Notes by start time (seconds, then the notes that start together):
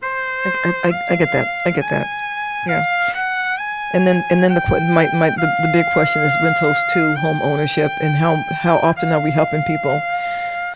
0.02 C5
0.90 F5
1.80 G#5
2.68 F5
3.13 F#5
3.57 G#5
4.49 G5
5.37 F5
7.15 G5
8.96 F5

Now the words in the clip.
I, I- I, I get that. I get that. Yeah. And then and then the my, my the, the big question is rentals to home ownership and how how often are we helping people